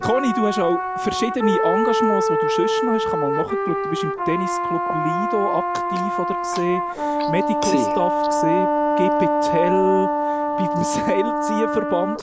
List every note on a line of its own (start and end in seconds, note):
0.00 1.39 F#4
1.39 3.47 A4
3.47 4.17 G4
4.17 6.96 F4
6.96 12.19 D4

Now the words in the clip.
Conny, du hast auch verschiedene Engagements, die du sonst noch hast. Ich habe mal nachgeschaut, du bist im Tennisclub Lido aktiv oder gesehen, Medical Sie. Staff gesehen, GPTEL, bei dem Seilziehverband,